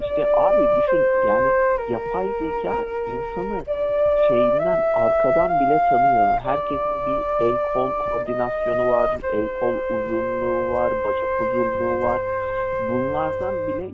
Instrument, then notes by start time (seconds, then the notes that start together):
flute
0.00 D5
0.87 C5
1.77 A#4
3.66 D5
4.59 E5
5.47 F5
6.43 D5
8.25 D#5
9.22 C5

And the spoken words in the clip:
işte abi düşün yani yapay zeka insanı şeyinden arkadan bile tanıyor. Herkesin bir el kol koordinasyonu var, el kol uzunluğu var, bacak uzunluğu var. Bunlardan bile